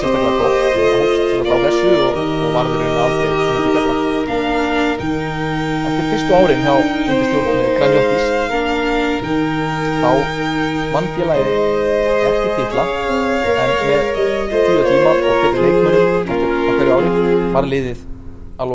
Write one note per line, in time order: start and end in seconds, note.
0.00 0.38 C4
0.00 0.72 G4
0.00 1.42 C5
0.00 1.41 D#5
0.39 0.75 A#3
0.73 1.44 A3
0.73 2.14 F4
1.44 2.13 A#3
1.44 7.07 A#4
1.44 2.14 D5
2.13 3.54 D#3
2.13 4.25 G4
2.13 4.26 D#5
3.55 4.25 D#4
4.27 4.98 A#3
4.27 4.97 D4
4.27 4.97 F5
4.97 6.37 D#3
4.97 8.50 D#4
4.97 7.80 G5
6.37 6.72 D#4
6.73 7.06 D4
7.06 7.41 C4
7.06 8.49 C5
7.44 7.78 A#3
7.78 8.49 G#3
7.78 9.21 F5
8.49 9.20 A#3
8.49 9.22 D4
8.49 11.31 A#4
9.21 11.33 D#3
9.21 12.05 D#4
9.21 11.33 G5
11.32 12.73 G#3
11.32 12.71 C5
11.32 12.72 D#5
12.05 13.42 G#4
12.71 13.07 C#4
12.71 14.47 C#5
12.71 14.13 F5
13.07 13.43 C4
13.42 13.78 A#3
13.42 14.48 A#4
13.78 14.14 G#3
14.13 14.51 G3
14.13 14.84 D#5
14.50 14.83 A3
14.50 16.24 F4
14.50 15.22 C5
14.83 15.54 A#3
14.83 15.51 C#5
15.22 15.56 A#4
15.51 16.27 G#4
15.51 16.22 C5
15.58 16.28 F3
16.24 16.97 A#3
16.24 16.95 C#4
16.24 17.69 F4
16.24 16.96 A#4
16.97 17.67 F3
16.97 17.68 C4
16.97 17.68 G#4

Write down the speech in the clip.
sérstaklega gott. Það hófst sérstaklega á þessu og, og varði rauninni aldrei mikið betra. Eftir fyrstu árin hjá undirstjórn Kranjottis þá vann félagið ekki titla en með tíð og tíma og betri leikmönum eftir á hverju ári var liðið að